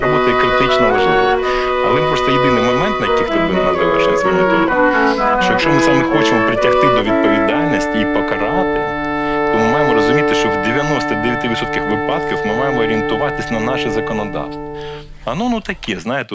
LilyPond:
<<
  \new Staff \with { instrumentName = "flute" } { \time 4/4 \tempo 4 = 128 dis''4. e''8 fis''4 dis''4~ | dis''2. e''8 dis''8 | cis''2 b'2~ | b'4 cis''4 d''4 e''4 |
fis''1~ | fis''1~ | fis''1~ | fis''1 | }
  \new Staff \with { instrumentName = "oboe" } { \time 4/4 b'2 cis''4 b'4~ | b'1~ | b'4 ais'4 fis'4 e'8 fis'8 | gis'4 a'4 b'4 a'4~ |
a'1~ | a'1~ | a'1~ | a'1 | }
  \new Staff \with { instrumentName = "clarinet" } { \time 4/4 fis'1~ | fis'2. e'8 fis'8 | gis'4 fis'8 e'8 d'8 cis'8 b4 | e'2 fis'4 e'4 |
d'1~ | d'1~ | d'1~ | d'1 | }
  \new Staff \with { instrumentName = "bassoon" } { \time 4/4 b,4 b4 ais4 b4~ | b2~ b8 ais8 gis8 fis8 | e4 fis4 b8 a8 gis8 fis8 | e4 a4 b4 cis'4 |
d'2 d2~ | d1~ | d1~ | d1 | }
>>